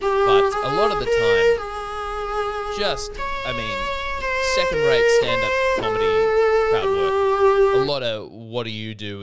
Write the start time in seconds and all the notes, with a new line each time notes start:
0.01 G4
0.51 G#4
1.06 A#4
1.57 G#4
3.17 C#5
4.21 C5
4.73 A#4
5.27 C5
5.82 A4
6.82 G4